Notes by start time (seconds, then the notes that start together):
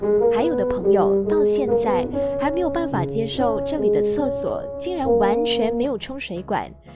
0.01 G#3
0.20 A#3
0.40 B3
0.83 G3
1.25 G#3
1.67 A#3
1.85 B3
2.12 C#4
2.92 C#3
3.37 C#4
3.77 G#3
4.18 C#4
5.05 A#3